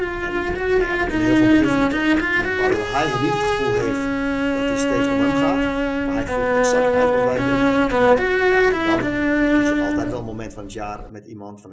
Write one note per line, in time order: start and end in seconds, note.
0.00 0.55 F4
0.55 0.80 F#4
0.80 1.07 F4
1.10 1.64 D#4
1.64 1.91 C#4
1.91 2.18 D#4
2.20 2.43 F4
2.43 2.71 F#4
2.72 3.81 G#4
3.81 6.26 C#4
6.27 7.36 B3
7.37 7.90 C#4
7.90 8.17 B3
8.18 8.72 F#4
8.72 8.99 E4
9.01 10.10 D4